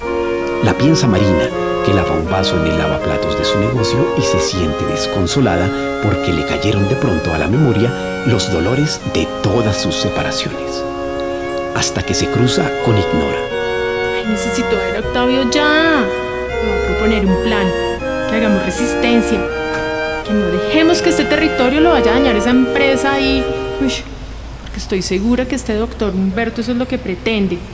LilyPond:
<<
  \new Staff \with { instrumentName = "violin" } { \time 4/4 \tempo 4 = 80 ais'4. c''8 cis''4 dis''4 | c''4 cis''4 dis''4 f''4~ | f''4 gis''4 fis''2 | dis''2 cis''2 |
f''2 fis''4 f''4 | dis''2 f''4 ais''4 | gis''2 g''4 dis''4 | f''4 d''4 dis''2 | }
  \new Staff \with { instrumentName = "clarinet" } { \time 4/4 f'4 fis'4 gis'4 ais'4 | gis'4 f'8 g'8 gis'2~ | gis'2 ais'2 | gis'1 |
cis''1 | b'2. cis''4 | c''4 ais'2 c''4~ | c''4 ais'2. | }
  \new Staff \with { instrumentName = "horn" } { \time 4/4 cis'4. dis'8 f'4 dis'4~ | dis'4 cis'4 c'4 cis'4~ | cis'1 | c'2 f'2 |
gis'2 fis'4 ais'4 | fis'2 gis'4 fis'8 f'8 | dis'4 f'4 dis'4 gis'4~ | gis'4 f'4 g'2 | }
  \new Staff \with { instrumentName = "bassoon" } { \time 4/4 ais8 gis8 fis4 f4 g4 | gis4 ais4 gis4 cis'4~ | cis'4 f4 fis2 | gis2 cis2 |
cis'4 b4 ais4 fis4 | b2 ais8 gis8 ais4 | c'4 d'4 dis'4 gis4 | f4 ais4 dis2 | }
>>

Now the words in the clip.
La piensa Marina, que lava un vaso en el lavaplatos de su negocio y se siente desconsolada porque le cayeron de pronto a la memoria los dolores de todas sus separaciones. Hasta que se cruza con Ignora. Ay, necesito ver a Octavio ya. Me va a proponer un plan. Que hagamos resistencia. Que no dejemos que este territorio lo vaya a dañar esa empresa y... Uy, porque estoy segura que este doctor Humberto eso es lo que pretende.